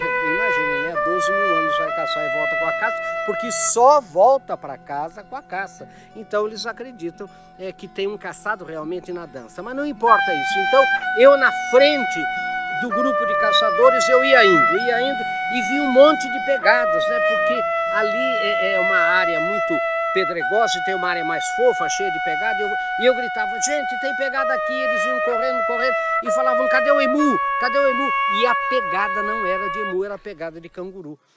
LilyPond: \new Staff \with { instrumentName = "trumpet" } { \time 4/4 \tempo 4 = 64 b'4 d''4 e''2 | fis''1~ | fis''2~ fis''8. g''4 fis''16~ | fis''4.~ fis''16 d''4 e''4 fis''16~ |
fis''4.~ fis''16 dis''4 e''4~ e''16~ | e''4.~ e''16 fis''2~ fis''16~ | fis''2 dis''4 e''4 | dis''4 cis''2. | }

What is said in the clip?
imaginem, né? 12 mil anos vai caçar e volta com a caça, porque só volta para casa com a caça. Então eles acreditam é, que tem um caçado realmente na dança. Mas não importa isso. Então eu, na frente do grupo de caçadores, eu ia indo, ia indo e vi um monte de pegadas, né? Porque ali é uma área muito pedregosa e tem uma área mais fofa, cheia de pegada, e eu, e eu gritava, gente, tem pegada aqui, eles vinham correndo, correndo, e falavam, cadê o emu? Cadê o emu? E a pegada não era de emu, era a pegada de canguru.